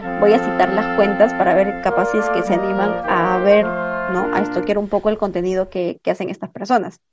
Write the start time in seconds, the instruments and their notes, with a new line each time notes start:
0.00 bassoon F3, clarinet C4, oboe A4, flute F5
1.85 bassoon A#3, clarinet A#3, oboe F4
1.91 flute D5
2.17 bassoon A3
2.44 bassoon G3, oboe A#4, flute D#5
2.74 bassoon F3, flute D5
3.02 bassoon D#3, oboe G4, flute C5
3.57 bassoon F3, clarinet A3, oboe F4
4.15 bassoon A#2, clarinet D4, flute A#4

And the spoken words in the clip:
voy a citar las cuentas para ver capaces que se animan a ver ¿no? A esto quiero un poco el contenido que, que, hacen estas personas.